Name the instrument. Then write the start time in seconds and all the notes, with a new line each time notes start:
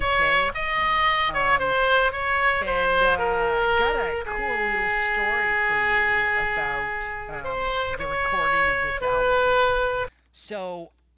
oboe
0.00 C#5
0.54 D#5
1.33 C#5
1.59 C5
2.12 C#5
2.66 C5
3.18 A#4
4.26 G#4
7.44 C5
7.98 C#5
9.00 B4